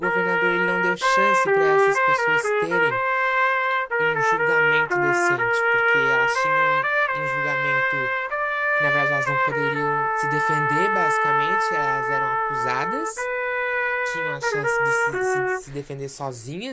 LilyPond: \new Staff \with { instrumentName = "trumpet" } { \time 4/4 \tempo 4 = 123 ais'2 c''4 g'4 | c''8 ais'8 gis'8 ais'8 c''2 | ais'8 a'8 ais'4 f'4 ais'4~ | ais'4 c''4 d''8 c''4.~ |
c''4 d''2 c''8 ais'8 | a'1~ | a'2. b'4~ | b'4. ais'16 gis'16 ais'4 fis'4 | }